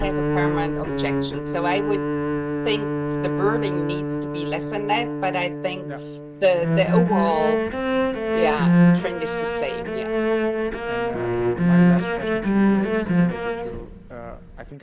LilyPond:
\new Staff \with { instrumentName = "cello" } { \time 4/4 \tempo 4 = 140 d2 cis4 d4~ | d1~ | d1~ | d2.~ d8 e8 |
f8 g8 a4 c'4 a4 | f4 ais2 a4~ | a4 ais4 ais,4 f4 | ais8 a8 g4 a8 f8 ais4 | }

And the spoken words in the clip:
have a paramount objection so i would think the wording needs to be less than that but i think yeah. the yeah. the overall yeah trend is the same yeah, and uh, my last question to you is related to uh, i think